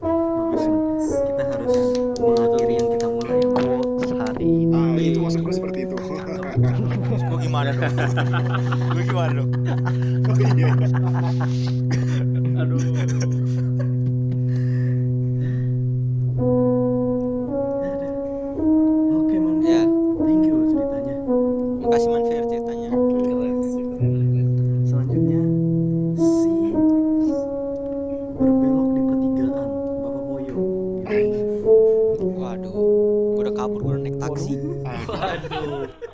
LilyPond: \new Staff \with { instrumentName = "tuba" } { \time 4/4 \tempo 4 = 55 e'8 dis'8 cis'8 b8 ais4 b4 | e4 fis4 b,2~ | b,1~ | b,2. b4 |
cis'4 dis'4 e'8 dis'8 cis'8 b8 | ais4 b4 b,4 e4 | e'8 dis'8 cis'4 c'4 cis'4 | fis8 gis8 a8 fis8 gis4 cis4 | }